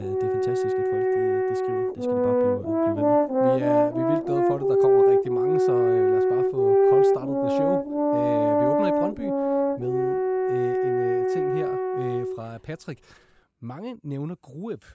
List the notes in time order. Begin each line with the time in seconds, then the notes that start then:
0.00 F#4
1.96 B3
2.64 E4
2.95 D4
3.28 C4
3.59 D4
3.91 E4
4.25 F4
4.60 G4
5.24 F#4
6.53 G4
7.20 C#4
7.84 D4
9.15 C#4
9.79 F#4